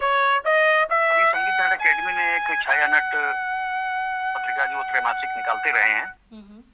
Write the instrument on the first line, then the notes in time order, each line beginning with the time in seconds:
trumpet
0.00 C#5
0.44 D#5
0.89 E5
1.33 F#5
1.78 G#5
2.65 F#5